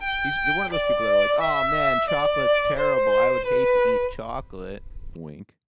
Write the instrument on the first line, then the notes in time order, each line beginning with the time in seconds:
violin
0.00 G5
0.71 D5
1.40 E5
2.07 D5
2.76 C5
3.44 B4